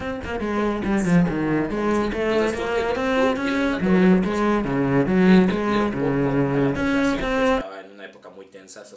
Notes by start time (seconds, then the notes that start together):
0.00 C4
0.24 A#3
0.40 G#3
0.84 G3
1.04 F3
1.28 D#3
1.69 G#3
2.12 A3
2.53 A#3
2.95 C4
3.36 C#4
3.80 F#3
4.24 G#3
4.64 C#3
5.06 F#3
5.50 G#3
5.93 C#3
6.75 C#4
7.21 C4